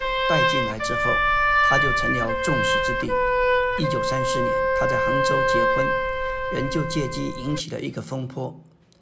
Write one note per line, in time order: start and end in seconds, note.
0.00 0.73 C5
0.79 2.27 D5
2.27 3.03 C5
3.08 3.81 B4
3.81 7.61 C5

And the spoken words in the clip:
带进来之后，他就成了众矢之的。一九三四年，他在杭州结婚，人就借机引起了一个风波，